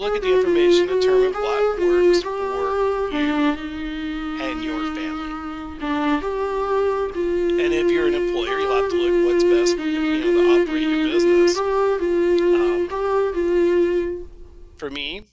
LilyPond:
\new Staff \with { instrumentName = "viola" } { \time 4/4 \tempo 4 = 135 gis'8 fis'8 f'4 fis'4 gis'4 | f'4 g'2 d'4 | dis'1~ | dis'4 d'4 g'2 |
f'2. g'4 | f'2 dis'4 f'4 | dis'4 f'4 g'4 f'4~ | f'4 g'4 f'2 | }